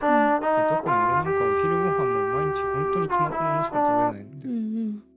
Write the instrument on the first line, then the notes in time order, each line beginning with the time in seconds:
trombone
0.01 D4
0.41 D#4
0.86 F4
1.25 G4
3.09 F4
3.31 E4
3.72 D4